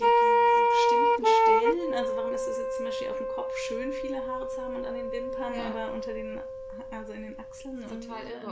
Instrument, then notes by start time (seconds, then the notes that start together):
saxophone
0.00 A#4
1.21 A4
1.62 A#4
1.74 C5